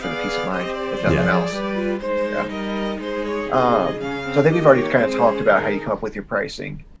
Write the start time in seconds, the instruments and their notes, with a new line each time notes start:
0.00 cello B3, viola G#4, violin D5 F5
0.50 cello C4, viola G4, violin C5 D#5
0.74 violin D5
0.99 cello F3, viola G#4
1.51 cello G3, viola G4, violin B4
1.75 viola F4
1.99 cello G#3, viola D#4, violin C5
2.48 cello G3, violin A#4 D#5
2.99 cello G#3, violin G#4 C5
3.25 violin C#5
3.46 cello C3
3.53 violin D#5
3.96 cello C#3, viola C#4, violin F5
4.23 viola C4
4.47 cello D#3, viola A#3, violin G4 D#5
4.73 violin C#5
4.95 cello G#3, viola C4, violin G#4 C5
5.22 viola C#4
5.45 cello D#3, viola D#4, violin A#4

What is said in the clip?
for the peace of mind, if nothing Yeah. else. Yeah. Um, so I think we've already kind of talked about how you come up with your pricing.